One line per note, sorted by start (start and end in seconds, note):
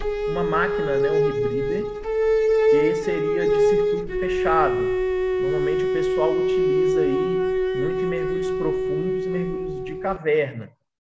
0.00 2.02 G#4
2.03 3.02 A4
3.02 4.04 G#4
4.08 10.16 F#4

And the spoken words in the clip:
uma máquina, né, um rebreather, que seria de circuito fechado. Normalmente o pessoal utiliza aí muito em mergulhos profundos e mergulhos de caverna.